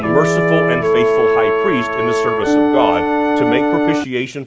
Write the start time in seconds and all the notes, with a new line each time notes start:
0.00 E3 E4 G#4 D5
0.79 A3 A4 C#5
2.42 D4 F#5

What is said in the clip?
merciful and faithful high priest in the service of God to make propitiation